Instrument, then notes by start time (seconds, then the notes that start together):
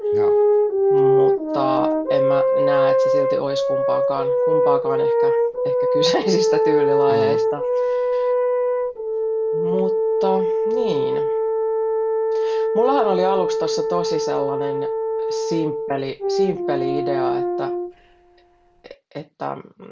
horn
0.00 G#4
0.69 G4
1.37 D#4
2.05 C5
3.45 C#5
4.15 B4
4.82 A#4
5.54 B4
6.20 A4
7.56 B4
8.95 A4
16.19 G4
16.54 F4